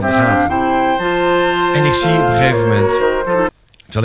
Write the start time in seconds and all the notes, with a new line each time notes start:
0.00 C4 G4 E5
0.25 D4 F5
0.46 C3 E4 C5 G5
0.98 F3 F4 A5
2.01 A3 F5
2.49 A#3 C#5
2.72 F#4 A#4
2.99 D#3 C5
3.25 F3 F4 A4
3.35 D#4